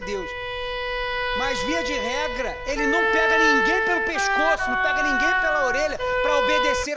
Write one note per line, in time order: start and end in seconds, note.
0.01 2.75 B4
2.75 4.12 A4
4.13 4.57 G4
4.57 5.94 F#4
5.99 6.86 B4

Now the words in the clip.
Deus. Mas, via de regra, ele não pega ninguém pelo pescoço, não pega ninguém pela orelha para obedecer